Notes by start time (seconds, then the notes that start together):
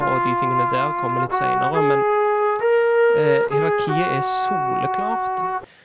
0.00 F4
1.30 F#4
1.74 G#4
2.60 A#4
3.50 G#4
3.89 F#4